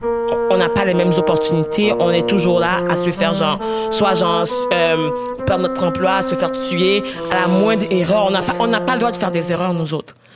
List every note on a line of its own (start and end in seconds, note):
0.01 0.90 A#3
0.90 1.79 D#3
1.81 2.69 A#2
2.69 3.13 F3
3.15 3.57 G3
3.57 4.47 A3
4.47 5.36 B3
5.37 7.13 C4
7.13 8.03 E3
8.08 9.86 F3